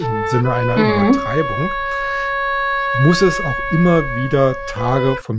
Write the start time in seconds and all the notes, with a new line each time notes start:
0.00 A4
0.43 B4
0.86 C#5
4.76 B4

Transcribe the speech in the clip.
im Sinne einer mhm. Übertreibung, muss es auch immer wieder Tage, von